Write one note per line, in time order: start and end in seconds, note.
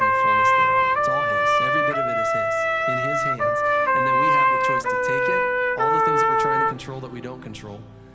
0.00 0.95 C5
0.95 1.92 D5
1.93 3.38 E5
3.38 3.86 D5
3.86 4.83 C5
4.84 5.78 B4
5.78 6.75 A4